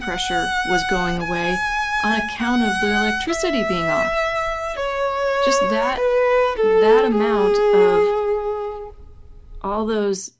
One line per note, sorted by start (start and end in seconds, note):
0.00 1.19 F#5
1.20 2.38 G#5
2.38 3.27 F#5
3.28 4.76 E5
4.76 5.95 C#5
5.96 6.55 B4
6.56 7.11 A4
7.11 8.89 G#4